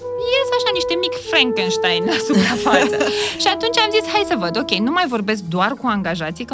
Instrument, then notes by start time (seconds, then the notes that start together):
horn
0.00 B4
1.25 A4
2.50 G#4
3.30 E4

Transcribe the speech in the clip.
ies așa niște mic Frankenstein la suprafață. și atunci am zis, hai să văd, ok, nu mai vorbesc doar cu angajații, că